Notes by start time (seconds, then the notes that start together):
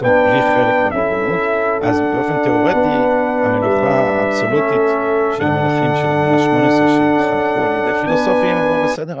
0.00 B3 D4 B4 G5
0.90 C#4 E4 A4 E5
1.80 D4 F#5
2.71 B3 B4
3.61 G3 E5
4.49 A3 C#4 A4
5.38 D3 D4 F#5
6.27 D4
7.15 C#4
8.06 B3 B4 G#5